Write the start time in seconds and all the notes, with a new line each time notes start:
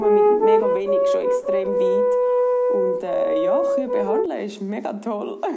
0.01 G#4
0.40 A4
0.60 B4
0.84 C#5
1.22 B4
1.43 C#5
1.63 B4
3.04 C#5
3.86 B4
4.06 A4